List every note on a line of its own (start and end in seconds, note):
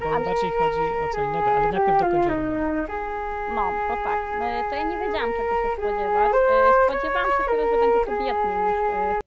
0.00 1.13 A#4
1.13 1.71 G#4
1.74 2.02 G4
2.02 2.28 F4
2.28 2.86 D#4
2.88 5.18 G#4
5.18 5.76 A#4
5.77 6.32 G#4
6.32 6.90 C5
6.92 7.47 C#5
7.47 8.05 A#4
8.06 9.21 G#4